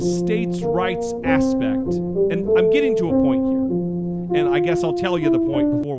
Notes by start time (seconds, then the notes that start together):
0.00 F3
0.61 A#3
1.24 C4
1.86 F3
2.14 G3
2.45 A3
3.09 C4
3.69 F3
4.29 F4
5.21 E4
5.52 D4